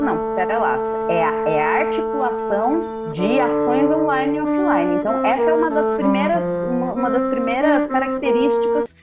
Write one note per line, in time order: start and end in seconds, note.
0.00 3.16 A3
3.16 4.42 D3
4.42 5.05 D4
5.06 5.36 C4
5.36 5.67 A#3
5.68 5.99 A3
5.99 6.31 G3
6.32 6.94 F3
6.94 7.57 C4
7.59 7.88 D4
7.88 8.19 C4
8.23 8.86 A#3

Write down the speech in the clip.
não, pera lá, é a, é articulação de ações online e offline. Então, essa é uma das primeiras, uma, uma das primeiras características